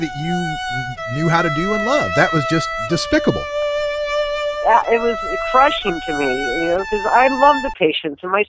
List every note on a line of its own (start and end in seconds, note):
0.00 0.97 F#5
0.97 2.89 E5
2.89 4.83 D5
4.83 5.80 E5
5.81 6.77 F#5
6.78 7.74 A5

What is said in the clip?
that you knew how to do and love. That was just despicable. uh, it was crushing to me, you know, because I love the patients, and my